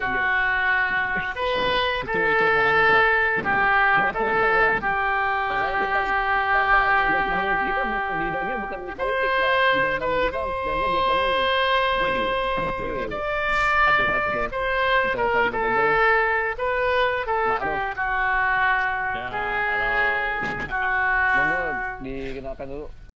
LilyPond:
\new Staff \with { instrumentName = "oboe" } { \time 4/4 \tempo 4 = 87 fis'2 b'4 a'4~ | a'4 g'4 a'4 g'4~ | g'1~ | g'4 c''4. b'8 c''4~ |
c''2. d''4~ | d''4 c''4 ais'8 a'4. | b'4 a'8 g'8 fis'2 | gis'2 fis'2 | }